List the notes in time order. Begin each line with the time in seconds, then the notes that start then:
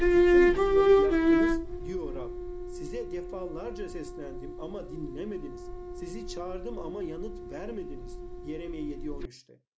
0.00 F4
0.56 G4
1.10 E4
1.63 F4